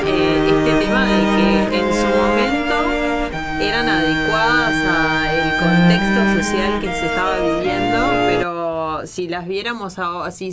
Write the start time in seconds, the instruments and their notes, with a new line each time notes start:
0.00 cello D#3, viola D#4, violin G4 D#5
0.84 cello G3, violin A#4
1.68 cello G#3, violin C5 F5
2.48 cello A#3, viola D4, violin A#4
3.31 cello D#3, viola D#4, violin G5
5.59 cello F3
5.98 cello G3
6.41 cello G#3
6.81 cello A#3, violin F5
7.23 violin D#5
7.63 cello A#2, viola D4, violin F5
8.04 violin G#4